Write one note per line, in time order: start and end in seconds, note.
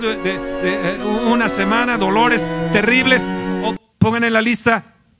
0.00 0.94 A#3
0.00 0.96 C#4
0.00 1.91 F#4
0.00 0.97 C#5
0.96 1.42 B3
0.96 1.90 B3
0.96 1.41 D#5
1.41 1.88 C#4
1.41 1.88 E5
1.88 2.37 D#3
1.88 2.82 D#4
1.88 2.82 B4
1.88 3.77 F#5
2.37 2.83 E3
2.82 3.77 F#3
2.82 3.77 C#4
2.82 3.76 A#4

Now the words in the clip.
de, eh, una semana, dolores terribles. pongan en la lista